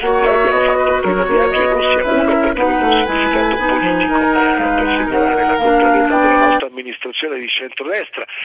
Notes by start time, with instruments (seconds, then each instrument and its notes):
0.00 bassoon A#3, clarinet F#4, oboe C#5, flute F#5
0.25 flute E5
0.50 bassoon B3, flute D#5
0.77 oboe B4
1.02 bassoon F#3, oboe A#4, flute C#5
1.25 bassoon A#3, oboe C#5
1.51 bassoon B3, flute D#5
1.77 oboe B4
2.03 bassoon C#4, clarinet E4, flute E5
2.29 oboe A#4
2.53 bassoon B3, clarinet D#4, oboe B4, flute F#5
2.80 bassoon A3
3.05 bassoon G#3, clarinet E4, flute G#5
3.30 bassoon A3
3.58 bassoon B3, clarinet D#4
3.81 bassoon F3
4.08 bassoon D#4, oboe A#4
4.33 flute F#5
4.58 bassoon G#3, oboe B4, flute F5
4.84 flute F#5
4.95 flute G#5
5.06 bassoon D#3, oboe A#4, flute F#5
5.58 bassoon A#3, clarinet D4, flute F5
6.10 bassoon B3, oboe D5, flute G5